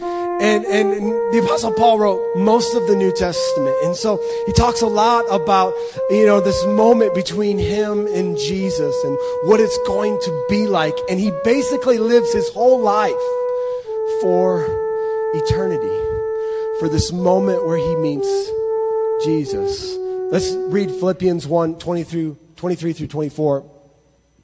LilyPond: \new Staff \with { instrumentName = "horn" } { \time 4/4 \tempo 4 = 91 f'4 g'8 ais'4 a'8 ais'4~ | ais'4 c''4 ais'2~ | ais'4 c''2 gis'4~ | gis'4 b'2.~ |
b'4 cis''8 b'8 ais'4 b'4~ | b'4 a'2.~ | a'2 b'4. g'8 | a'4. g'8 fis'2 | }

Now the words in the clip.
And, and, and, the apostle Paul wrote most of the New Testament. And so he talks a lot about, you know, this moment between him and Jesus and what it's going to be like. And he basically lives his whole life for eternity, for this moment where he meets Jesus. Let's read Philippians 1, 20 through, 23 through 24.